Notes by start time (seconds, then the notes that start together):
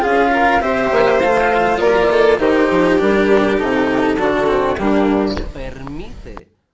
0.00 C#4 F4 G#4 F5
0.32 A#4
0.60 C4 G4 C5 E5
0.92 A#3
1.19 A3 F4 F5
1.79 A#3 A#4 D5
2.11 A4
2.38 D#3 D#4 G4 C5
2.71 F3
2.98 G3 D4 A#4
3.58 C3 D#4 A4
4.17 D3 D4 F#4
4.46 C4
4.76 G3 A#3 D4 G4